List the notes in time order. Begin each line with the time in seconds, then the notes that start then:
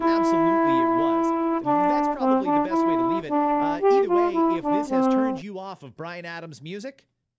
0.00 E4
1.61 D4
2.17 C4
2.43 D4
2.67 E4
3.26 D4
3.79 G4
4.04 F4
4.31 E4
4.60 D4
4.86 C4